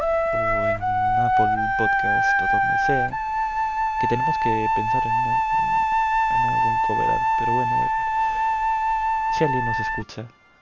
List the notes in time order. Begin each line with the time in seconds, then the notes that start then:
0.00 E5
0.79 F#5
1.55 G5
3.10 A5